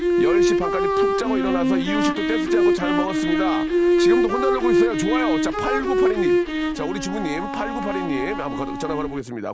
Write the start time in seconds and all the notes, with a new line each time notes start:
0.00 F4
0.61 G4
1.22 C4
1.85 D4
2.15 D#4
2.47 F4
2.80 D4
3.07 D#4
3.69 F4
4.29 G4
4.61 F4
4.90 D#4
5.52 G#4
5.83 F#4
6.15 F4
6.46 D#4
6.74 C#4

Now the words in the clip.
10시 반까지 푹 자고 일어나서 이유식도 떼쓰지 않고 잘 먹었습니다. 지금도 혼자 놀고 있어요. 좋아요. 자, 8982님. 자, 우리 주부님, 8982님. 한번 걸- 전화 걸어보겠습니다.